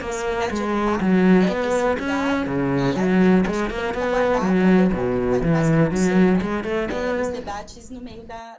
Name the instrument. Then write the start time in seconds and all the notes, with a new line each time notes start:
cello
0.00 A#3
0.50 G#3
1.00 F#3
1.48 B3
1.99 C#4
2.46 C#3
2.95 F#3
3.46 G#3
3.70 A#3
3.94 B3
4.41 F#3
4.92 B2
5.42 E3
5.91 F#3
6.41 G#3
6.64 A3
6.91 B3